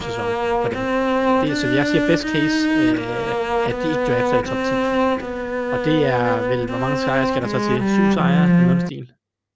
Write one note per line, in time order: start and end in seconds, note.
0.00 0.71 A#3
0.74 1.46 C4
1.46 2.21 D4
2.22 2.96 D#4
2.97 3.70 A#3
3.70 4.44 B3
4.45 5.19 C4
5.20 6.68 B3
6.68 7.42 C4
7.42 7.79 G#3
7.80 8.17 G3
8.17 8.89 F3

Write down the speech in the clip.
sæson for dem. Det, så jeg siger best case, øh, at de ikke drafter i top 10. Og det er vel, hvor mange sejre skal der så til? Syv sejre eller noget stil?